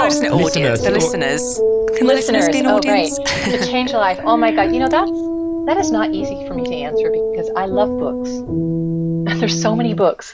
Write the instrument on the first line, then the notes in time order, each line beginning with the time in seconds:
tuba
0.00 D4
0.40 C#4
0.79 B3
1.55 A3
2.32 D4
3.09 C#4
3.46 B3
3.85 C#4
4.23 D#4
4.62 E4
5.79 D#4
6.19 C#4
6.54 B3
6.90 A3
7.70 B3
8.48 E3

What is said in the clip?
word, isn't it? Listeners. Audience. The Or- listeners. Can the listeners be an oh, audience? right. to change a life. Oh my God. You know, that's, that is not easy for me to answer because I love books. There's so many books